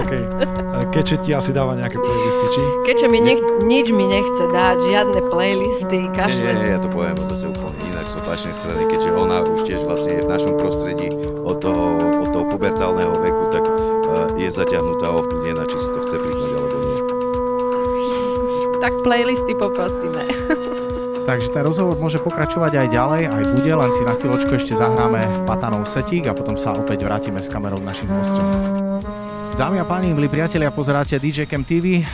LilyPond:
\new Staff \with { instrumentName = "bassoon" } { \time 4/4 \tempo 4 = 62 fis2 b4 ais4 | b2 fis2 | gis4 a4 d2 | d'4 a2 b4~ |
b1~ | b2. e'8 dis'8 | cis'8 b8 cis'8 a8 fis8 gis8 cis4~ | cis4 g4 gis2 | }